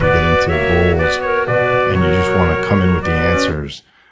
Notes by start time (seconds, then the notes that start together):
0.00 B3 F#4 B4 D5
0.47 A#3 C#5 E5
0.97 B3 B4 D5
1.21 A#4 C#5
1.46 B2 B4 D5
1.94 F#3 A#4 C#5
3.02 B3 B4 D5
3.30 C#4